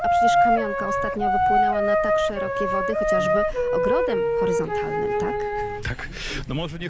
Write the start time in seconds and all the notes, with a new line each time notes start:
0.00 F5
0.57 C#5
1.18 F#5
1.72 D#5
2.34 C#5
2.92 D#5
3.53 B4
4.07 A#4
4.67 G#4